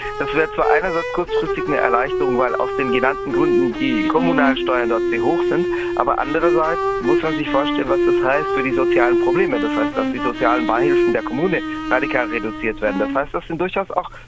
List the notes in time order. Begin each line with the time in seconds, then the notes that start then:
0.00 G#4
0.61 A4
0.83 B4
1.28 A4
1.45 G4
1.56 F#4
1.66 G4
2.06 F#4
2.47 G4
3.30 F4
3.74 D#4
4.14 C4
4.54 F4
6.21 D#4
6.40 F4
6.64 G4
7.03 F4
7.23 D#4
7.44 D4
7.87 F4
8.32 G4
8.68 F4
9.51 D4
9.92 C4
10.17 D4
10.33 D#4
10.75 F4
11.16 D#4
12.82 C#4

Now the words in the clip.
das wäre zwar einerseits kurzfristig eine Erleichterung, weil aus den genannten Gründen die Kommunalsteuern dort sehr hoch sind, aber andererseits muss man sich vorstellen, was das heißt für die sozialen Probleme. Das heißt, dass die sozialen Beihilfen der Kommune radikal reduziert werden. Das heißt, das sind durchaus auch